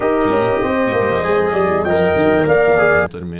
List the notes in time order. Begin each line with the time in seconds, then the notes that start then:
0.00 D#4 G4 A#4 D#5
0.29 C#4
0.62 C4 C5
0.92 A#3
1.22 G#3 G#4
1.52 G3 D5
1.84 F3 A#4 D#5 G5
2.15 D#3
2.47 A#3 D5 F5
2.77 G#4